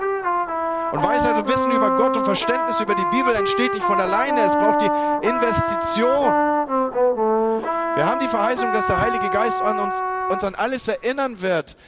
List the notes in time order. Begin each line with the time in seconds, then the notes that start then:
0.00 G4
0.24 F4
0.48 E4
0.99 D4
1.44 C4
2.40 E4
2.87 F4
3.35 G4
3.81 F4
4.05 E4
4.27 D4
5.25 E4
6.21 D4
6.67 C4
6.93 B3
7.15 A3
7.64 E4
8.56 F#4